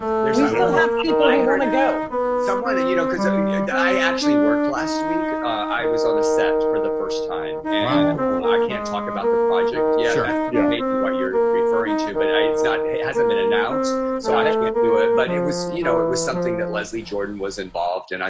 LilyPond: \new Staff \with { instrumentName = "bassoon" } { \time 4/4 \tempo 4 = 114 a4 ais4 dis4 dis'4 | b4 c'4 g4 c'4 | d'4 dis'2 dis4~ | dis2~ dis8 dis'8 d'8 c'8 |
ais8 gis4 ais4 dis4 dis'8 | d'8 c'4 ais4 dis'8 dis4~ | dis4 ais4 c'4 a4 | ais4 f4 e4 f4 | }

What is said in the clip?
There's we still have people who want to go someone, you know, because I actually worked last week. Uh, I was on a set for the first time, and Wow. I can't talk about the project yet. Sure. That's Yeah. maybe what you're referring to, but I, it's not. It hasn't been announced, so Got I it. can't do it. But it was, you know, it was something that Leslie Jordan was involved, and I